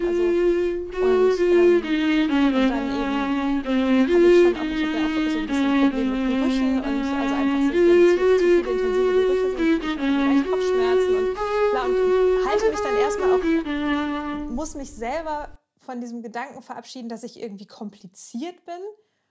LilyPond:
\new Staff \with { instrumentName = "viola" } { \time 4/4 \tempo 4 = 132 f'2 fis'4 f'4 | dis'4 cis'8 c'8 cis'2 | c'4 f'4 dis'2 | cis'4 c'2 cis'4~ |
cis'4 f'4 fis'8 f'8 fis'4~ | fis'4 e'8 dis'8 cis'4 fis'4~ | fis'4 gis'4 fis'4. gis'16 a'16 | gis'4 fis'8 e'8 d'2 | }